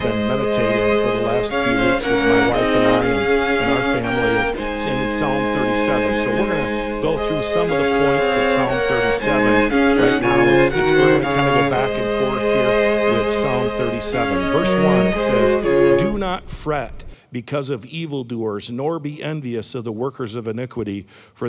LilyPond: <<
  \new Staff \with { instrumentName = "violin" } { \time 4/4 \tempo 4 = 119 dis''2. f''4 | fis''4 dis''4 f''2 | g''4 gis''2.~ | gis''2~ gis''16 dis''4 f''8.~ |
f''4~ f''16 fis''4 gis''4 f''8 fis''16~ | fis''16 gis''4 fis''4 f''4 dis''8.~ | dis''1 | f''8 dis''2~ dis''8 cis''4 | }
  \new Staff \with { instrumentName = "violin" } { \time 4/4 c''2. cis''8 c''8 | ais'4 gis'2. | ais'4 c''2.~ | c''2.~ c''16 cis''8.~ |
cis''2~ cis''16 c''4 gis'8.~ | gis'16 cis''8 c''8 ais'8 c''8 cis''4 c''8.~ | c''1 | cis''2 c''4 gis'4 | }
  \new Staff \with { instrumentName = "viola" } { \time 4/4 gis'1 | cis'4 dis'4 cis'2~ | cis'4 dis'2.~ | dis'2~ dis'16 gis'4.~ gis'16~ |
gis'4~ gis'16 ais'4 dis'4 cis'8 dis'16~ | dis'16 f'4 fis'4 gis'4.~ gis'16~ | gis'1~ | gis'4 ais'4 gis'8 fis'8 f'4 | }
  \new Staff \with { instrumentName = "cello" } { \time 4/4 gis2. cis'4 | ais4 c'4 cis'2 | ais4 gis2.~ | gis2.~ gis16 cis'8.~ |
cis'16 c'4 ais4 gis4 cis'8.~ | cis'16 cis4 dis4 cis4 gis8.~ | gis1 | cis'4 fis4 gis4 cis4 | }
>>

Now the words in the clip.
been meditating for the last few weeks with my wife and I and, and our family is in Psalm 37. So we're going to go through some of the points of Psalm 37 right now. It's, it's, we're going to kind of go back and forth here with Psalm 37. Verse 1, it says, Do not fret because of evildoers, nor be envious of the workers of iniquity, for